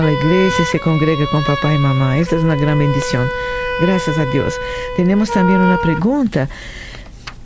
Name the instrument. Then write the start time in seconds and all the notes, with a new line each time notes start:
oboe
0.00 B4
0.75 C#5
2.26 B4
5.27 A#4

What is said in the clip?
a la iglesia y se congrega con papá y mamá. Esta es una gran bendición. Gracias a Dios. Tenemos también una pregunta.